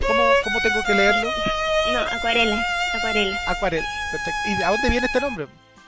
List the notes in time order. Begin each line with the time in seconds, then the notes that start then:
0.02 C#5
0.43 F#5
0.84 F5
1.23 D#5
2.06 F5
3.75 G#5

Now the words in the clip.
¿Cómo, cómo tengo que leerlo? No, acuarelas, acuarelas. Acuarela, perfecto. ¿Y de dónde viene este nombre?